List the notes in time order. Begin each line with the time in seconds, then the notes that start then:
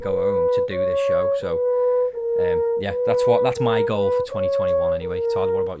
0.00 B4
0.69 C#5
1.41 B4
2.13 A#4
2.87 B4
3.56 A#4
3.92 B4
4.28 C#5
5.00 A#4